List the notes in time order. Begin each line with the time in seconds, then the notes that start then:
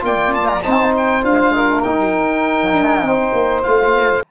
0.00 A#3 F4 D5 G5
0.33 A5
0.47 A#5
0.62 C4 D#4 C5 A5
0.97 G5
1.22 D4 F4 F5
1.53 A#4
1.82 D#4 G5
2.72 D4
3.01 C4 C5
3.32 A#3
3.63 A3 F4 F5